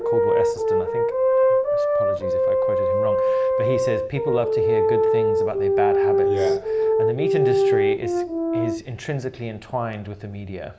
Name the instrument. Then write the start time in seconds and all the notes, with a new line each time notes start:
horn
0.00 A#4
0.56 A4
0.84 A#4
1.11 C5
1.64 D5
2.20 C5
4.15 A#4
4.41 A4
5.51 G4
6.62 A4
7.15 G4
8.00 F4
8.26 E4